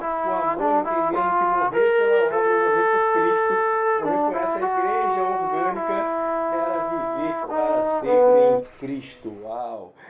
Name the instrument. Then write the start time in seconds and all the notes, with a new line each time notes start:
trombone
0.00 E4
0.58 D4
0.84 E4
1.14 F4
1.73 A#4
2.31 A4
4.04 D4
4.33 E4
4.61 F#4
5.75 E4
7.50 D#4
8.04 B3